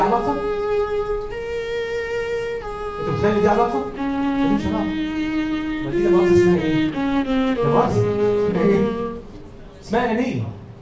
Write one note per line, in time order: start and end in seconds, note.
0.00 1.31 G#4
1.31 2.61 A#4
2.61 3.93 G#4
3.96 4.59 C#4
4.59 5.91 D#4
5.91 6.57 F4
6.58 6.91 D#4
6.94 7.25 C#4
7.25 7.56 C4
7.56 7.89 A#3
7.90 8.55 G#3
8.55 9.21 A#3